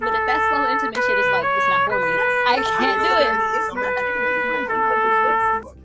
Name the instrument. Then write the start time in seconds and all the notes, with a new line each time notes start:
trumpet
0.01 A4
0.95 B4
1.41 C#5
1.90 B4
2.56 A4
3.75 B4
4.68 A4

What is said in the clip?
But if that slow intimate shit is like, it's not for me. that's, I can't know do it. It's Some not that people he in kisses this my room are cheek, not but the lips is fuck.